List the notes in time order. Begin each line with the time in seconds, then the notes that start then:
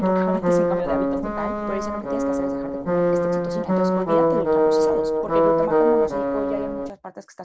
0.00 F#3
0.41 F3
0.84 C#3
1.22 G#3
2.03 C#3
2.85 F3
3.67 F#3
4.05 E3
4.43 D#3
5.27 E3
5.68 D#3
6.08 C#3